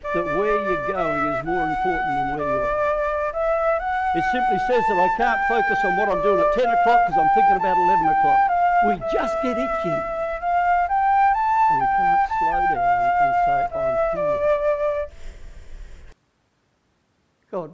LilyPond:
\new Staff \with { instrumentName = "flute" } { \time 4/4 \tempo 4 = 127 d''2 e''4 fis''4~ | fis''4 d''2 e''4 | fis''2 a''4 g''4~ | g''4 d''4 f''4 g''4 |
a''4 g''4 f''4 e''4~ | e''2 f''4 g''4 | a''4 g''4 a''8 g''8 f''4~ | f''4 e''4 d''2 | }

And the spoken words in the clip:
that where you're going is more important than where you are. It simply says that I can't focus on what I'm doing at 10 o'clock because I'm thinking about 11 o'clock. We just get itchy. And we can't slow down and say, I'm here. God,